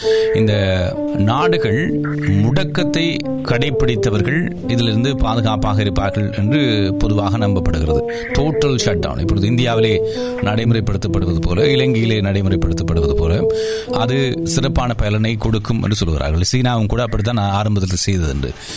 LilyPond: \new Staff \with { instrumentName = "tuba" } { \time 4/4 \tempo 4 = 130 a4 cis'4 d'4 a4 | d2 d'4 c'8 ais8 | a8 g8 f4 c'2~ | c'4 cis'4 d'2 |
b4 ais4 b8 a8 gis8 fis8 | e4 a4 b4 b,4 | e4 a4 fis4 e4 | gis4 a4 b4 e4 | }